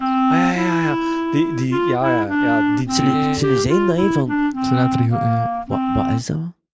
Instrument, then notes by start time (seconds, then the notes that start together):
clarinet
0.00 C4
0.54 E4
1.69 F4
2.00 E4
2.26 D4
2.85 C4
3.40 G4
3.67 F4
3.94 E4
4.26 D4
4.52 C4
5.08 A#3
5.67 C4